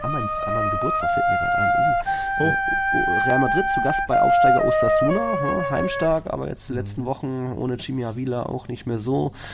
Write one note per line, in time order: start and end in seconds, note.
0.00 1.00 D#5
1.00 2.02 F5
2.04 4.08 G5
4.08 4.59 F5
4.59 5.08 D#5
5.08 6.10 C#5